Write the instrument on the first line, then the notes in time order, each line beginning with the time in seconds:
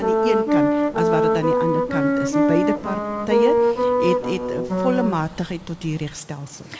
bassoon
0.00 A3
0.45 D4
0.93 A3
1.40 B3
1.88 C#4
2.31 D4
2.83 G#3
3.28 A#3
3.74 B3
4.20 B2
4.69 F#3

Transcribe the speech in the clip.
aan die een kant as wat dit aan die ander kant is. Die beide partye het het 'n volle matigheid tot die regstelsel.